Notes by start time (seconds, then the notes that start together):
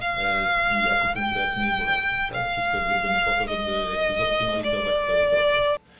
0.00 F5
1.15 G5
2.33 F5
3.47 D#5
4.64 D5